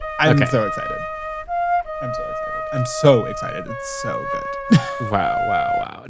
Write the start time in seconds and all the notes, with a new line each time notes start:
0.00 D#5
1.47 F5
1.84 D#5
3.66 C#5
5.11 F5